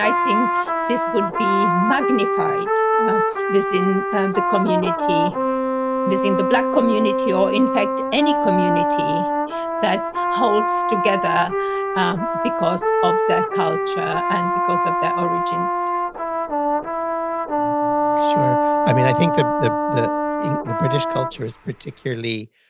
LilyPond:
\new Staff \with { instrumentName = "trombone" } { \time 4/4 \tempo 4 = 90 f'4 e'4 f'4 g'4 | a'4 g'4. f'8 dis'16 e'16 d'8 | c'1~ | c'16 d'2 e'4 f'8.~ |
f'4~ f'16 g'4 e'4 a'8.~ | a'16 g'4 f'2~ f'8.~ | f'16 e'8 d'8 e'4 d'4.~ d'16~ | d'2. e'4 | }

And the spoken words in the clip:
I think this would be magnified uh, within um, the community, within the Black community, or in fact, any community that holds together um, because of their culture and because of their origins. Sure. I mean, I think the the the the British culture is particularly